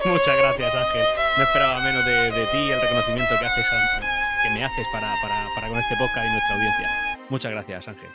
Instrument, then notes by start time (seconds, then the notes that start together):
violin
0.00 C#5
0.60 D#5
1.16 E5
1.76 F#5
2.30 D#5
3.17 E5
3.42 F#5
4.01 G#5
4.59 A#5
5.74 G#5